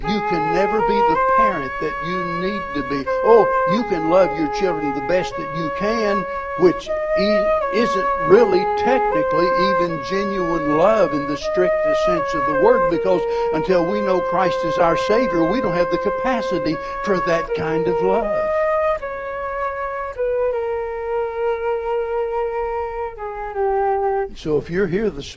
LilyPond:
\new Staff \with { instrumentName = "flute" } { \time 4/4 \tempo 4 = 79 gis'4 ais'8 c''8 cis''2 | c''4 gis'2 cis''4~ | cis''4 dis''4 cis''4 gis'4 | c''4 cis''2 dis''4 |
cis''8 c''8 ais'4 c''2~ | c''2 cis''4 ais'4 | dis''4 cis''4. b'8 ais'4~ | ais'2~ ais'8 gis'8 g'4 | }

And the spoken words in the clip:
You can never be the parent that you need to be. Oh, you can love your children the best that you can, which isn't really technically even genuine love in the strictest sense of the word because until we know Christ is our Savior, we don't have the capacity for that kind of love. Amen. And so if you're here this